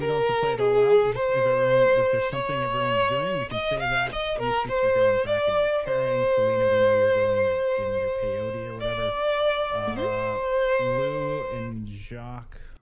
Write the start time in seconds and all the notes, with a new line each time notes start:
0.00 A#4
0.58 G#4
1.15 C5
2.32 C#5
3.50 D#5
3.79 F5
4.12 D#5
4.38 A#4
4.68 C5
5.26 D5
5.85 C5
8.79 D5
9.96 C5